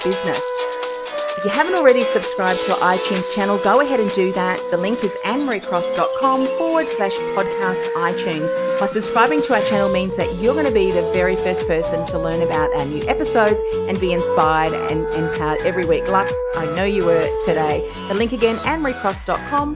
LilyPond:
\new Staff \with { instrumentName = "horn" } { \time 4/4 \tempo 4 = 107 b'2 d''4 c''4 | b'1~ | b'2 c''2 | ais'2. c''4 |
ais'4 c''4 ais'8 a'4.~ | a'4 d''8 cis''8 b'4 a'4~ | a'4 b'4 a'2 | b'2 a'2 | }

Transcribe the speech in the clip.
business. If you haven't already subscribed to our iTunes channel, go ahead and do that. The link is annemariecross.com forward slash podcast iTunes. By subscribing to our channel means that you're going to be the very first person to learn about our new episodes and be inspired and empowered every week, like I know you were today. The link again, annemariecross.com